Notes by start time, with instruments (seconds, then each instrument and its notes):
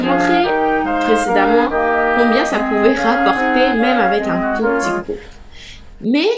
0.00 bassoon F3, clarinet D4, oboe G#4
0.07 flute F5
0.42 bassoon D#3, clarinet D#4, oboe G4, flute G5
0.83 bassoon G#3, oboe C5, flute F5
1.26 bassoon A#3, clarinet D4, oboe A#4
1.48 oboe G#4
1.68 bassoon D#3, clarinet A#3, oboe G4, flute D#5
2.51 bassoon G#3, clarinet C4, oboe G#4
2.93 bassoon C#4, clarinet C#4, flute F5
3.33 bassoon C4, clarinet D#4, flute F#5
3.76 clarinet C#4, bassoon C#4, flute F5
4.17 bassoon G#3, clarinet C4, flute D#5
4.41 oboe F#4
4.61 bassoon A#3, clarinet C#4, oboe F4, flute C#5
4.81 bassoon G#3, clarinet F4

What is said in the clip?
montrais précédemment combien ça pouvait rapporter même avec un tout petit groupe. Mais